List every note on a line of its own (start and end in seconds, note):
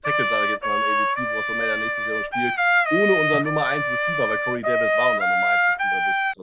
0.03 0.61 D5
0.61 1.15 C#5
1.15 2.31 D5
2.31 2.57 G5
2.57 2.85 F5
2.85 3.43 D#5
3.45 4.60 D5
4.63 5.19 D#5
5.19 5.77 F5
5.78 6.34 G5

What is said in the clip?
Tackle, sage ich jetzt mal im AVT, wo auch der nächstes Jahr spielt, ohne unseren Nummer 1 Receiver, weil Corey Davis war unser Nummer 1 Receiver bis zu